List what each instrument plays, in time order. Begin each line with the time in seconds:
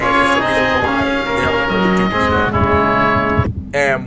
0.00 cello C#4, trombone F4, oboe G#4 C#5
0.38 cello C4, trombone D#4, oboe D#5
0.83 cello C#4, trombone C#4, oboe F5
1.25 cello A#3, oboe A#4
1.68 cello F#3, oboe D#5
2.10 cello G#3, trombone C4, oboe G#4
2.31 oboe F#4
2.50 cello C#3, trombone G#3, oboe E4 C#5